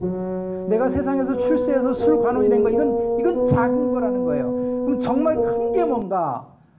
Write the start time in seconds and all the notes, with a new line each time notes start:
0.00 F#3
1.32 B3
2.00 A#3
2.33 G#3
2.71 A#3
3.33 B3
5.35 A#3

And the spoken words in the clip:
내가 세상에서 출세해서 술 관원이 된 거 이건 이건 작은 거라는 거예요. 그럼 정말 큰 게 뭔가